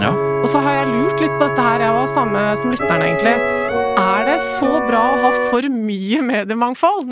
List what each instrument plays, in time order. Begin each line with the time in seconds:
0.00 tuba C#3, trombone E4, horn G#4, trumpet C#5
2.78 tuba C#4, trombone G#4, horn C#5, trumpet E5
3.22 tuba B3
3.69 tuba A#3, trombone F#4, trumpet F#5
4.62 tuba B3, horn B4, trumpet D5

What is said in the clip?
Ja. Og så har jeg lurt litt på dette her, jeg òg, samme som lytteren egentlig. Er det så bra å ha for mye mediemangfold?